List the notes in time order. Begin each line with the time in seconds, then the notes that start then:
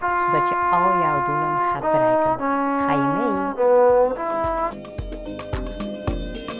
0.01 F4
1.82 D#4
2.38 C#4
3.55 B3
4.16 E4